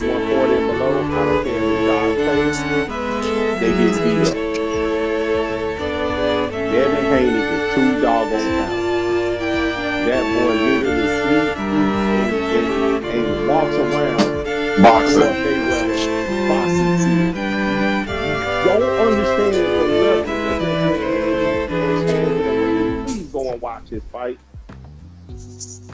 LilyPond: <<
  \new Staff \with { instrumentName = "violin" } { \time 4/4 \tempo 4 = 83 a'4. b'8 cis''4 fis''4 | e''2 cis''2 | d''4 e''4 fis''4 a''4~ | a''4 g''4 a''8 g''8 f''4 |
e''2 d''2 | f''4 g''4 a''2 | g''4 f''4 e''4 d''4 | e''8 d''8 c''4 b'8 a'4. | }
  \new Staff \with { instrumentName = "violin" } { \time 4/4 e'4 fis'8 gis'8 a'2 | b'8 a'8 gis'4 a'2~ | a'8 gis'8 a'2. | d''2 cis''4 a'4 |
ais'4 a'8 g'8 f'2 | a'4 c''2. | b'4 d''4 c''4 gis'8 a'8 | b'4. a'8 gis'4 e'4 | }
  \new Staff \with { instrumentName = "viola" } { \time 4/4 cis'4 d'4 e'4 d'8 cis'8 | b4 e'2. | d'4 cis'4 d'4. e'8 | f'4 e'8 d'8 e'4 d'4~ |
d'4 cis'4 a2 | d'4 e'4. f'4 e'8 | d'4 g'2 f'4 | e'2 d'8 c'4. | }
  \new Staff \with { instrumentName = "cello" } { \time 4/4 a4 d4 a,4 d4 | gis4 fis8 e8 a2 | b4 a4 d'4. c'8 | ais2 a4 d'4 |
g4 a4 d2 | d'4 c'8 ais8 a8 g8 f4 | g4 a8 b8 c'4 b8 a8 | gis8 e8 a4 e4 a,4 | }
>>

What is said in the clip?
140 and below, I don't care if it's Josh Taylor, they getting beat up. Devin Haney is too doggone talented. That boy literally sleeps, eats, and and and walks around Floyd Boxing. Mayweather boxing skills. You you don't understand the level that this man has in the has in the ring. Please go and watch his fight.